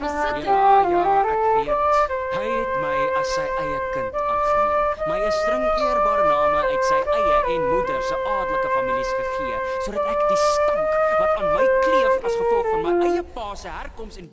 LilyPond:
\new Staff \with { instrumentName = "flute" } { \time 4/4 \tempo 4 = 145 d'4 g'4 f'8 g'8 a'4 | d''4 c''2.~ | c''2 d''2 | dis''2 d''2 |
c''4 d''4 b'4 c''4~ | c''1 | d''2 dis''4. d''8 | c''4. ais'4 a'8 f'4 | }